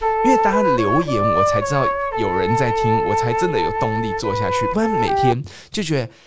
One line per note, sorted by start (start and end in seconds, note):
0.01 0.51 A4
0.51 0.77 B4
0.77 1.04 C#5
1.06 1.60 D5
1.60 2.11 C#5
2.11 4.22 A4
4.22 4.75 B4
4.80 5.06 A4
5.06 5.32 G4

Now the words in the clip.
因为大家留言，我才知道有人在听，我才真的有动力做下去。不然每天就觉得